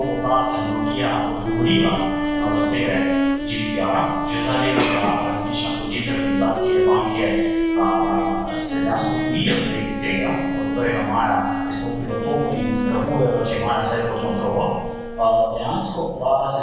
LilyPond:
\new Staff \with { instrumentName = "viola" } { \time 4/4 \tempo 4 = 124 d'2. e'4 | d'2 cis'4 d'4~ | d'1~ | d'8 cis'4 fis'4 e'4.~ |
e'4. dis'8 cis'8 dis'4 cis'8~ | cis'1~ | cis'4 ais4 b4 ais4~ | ais1 | }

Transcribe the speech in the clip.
bo ta tehnologija odgovorila na zahteve GDPR-a. Že zdaj vemo, da različna podjetja, organizacije, banke a, se dejansko bojijo tega, od 1. maja je stopilo to in strahujejo, če imajo vse pod kontrolo. Uh, dejansko pa se